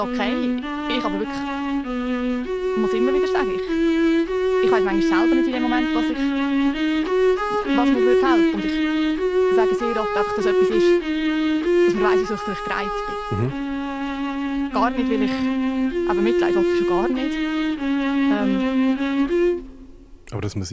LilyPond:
\new Staff \with { instrumentName = "viola" } { \time 4/4 \tempo 4 = 98 b4 d'4 cis'4 b4 | fis'2 e'4 fis'4 | e'4 dis'4 cis'4 dis'8 fis'8 | gis'8 cis'8 fis'8 e'8 dis'4 fis'4 |
gis'4 fis'8 f'8 dis'4 f'8 fis'8 | gis'2 cis'2 | c'2 f'2 | dis'4 cis'4 c'4 cis'8 f'8 | }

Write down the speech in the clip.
okay? Ich aber wirklich muss immer wieder sagen, ich, ich weiß manchmal selber nicht in dem Moment, was, ich, was mir würde helfen. Und ich sage sehr oft einfach, dass etwas ist, dass man weiß, dass ich vielleicht gereizt bin. Mhm. Gar nicht, weil ich eben Mitleid wollte ich schon gar nicht. Ähm, aber dass man es